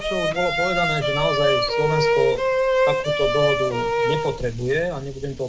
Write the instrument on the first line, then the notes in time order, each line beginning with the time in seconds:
violin
0.00 D#5
0.34 F5
1.01 D5
1.68 A#4
2.37 C5
3.04 D5
3.70 A#4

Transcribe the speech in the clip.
čo už bolo povedané, že naozaj Slovensko takúto dohodu nepotrebuje a nebudem to